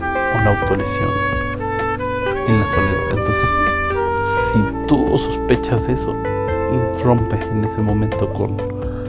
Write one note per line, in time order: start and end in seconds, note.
0.00 0.78 G4
0.78 1.56 C#5
1.59 1.98 A4
1.98 2.34 B4
2.34 3.13 C#5
3.15 3.94 D5
3.94 4.73 A#4
4.73 8.67 A4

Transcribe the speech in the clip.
o la autolesión en la soledad. Entonces, si tú sospechas eso, rompe en ese momento con